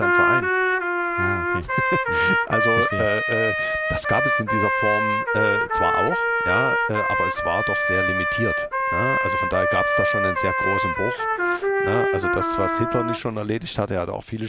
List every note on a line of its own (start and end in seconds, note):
0.01 0.42 F4
0.42 0.80 F#4
0.80 1.63 F4
1.68 2.05 C5
2.05 2.46 A#4
2.51 2.89 D5
2.89 4.03 D#5
4.03 4.45 D5
4.47 5.26 C5
5.26 5.67 A#4
5.69 6.09 A4
6.09 6.92 A#4
6.93 7.35 C5
7.35 8.70 D5
8.71 9.52 C5
9.52 10.35 D5
10.35 10.95 C5
10.95 11.16 B4
11.17 11.38 A4
11.38 11.59 F4
11.62 12.22 G4
12.22 12.39 F4
12.39 13.22 E4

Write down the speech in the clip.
ein Verein? Ah, okay. Mhm. also äh, äh, das gab es in dieser Form äh, zwar auch, ja, äh, aber es war doch sehr limitiert. Ne? Also von daher gab es da schon einen sehr großen Bruch. Ne? Also das, was Hitler nicht schon erledigt hat, er hat auch viele